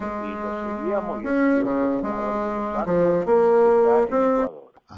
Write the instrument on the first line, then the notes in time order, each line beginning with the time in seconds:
bassoon
0.00 G#3
1.23 C#4
1.63 C#3
2.02 G#3
2.85 F3
3.25 A#3
4.10 C4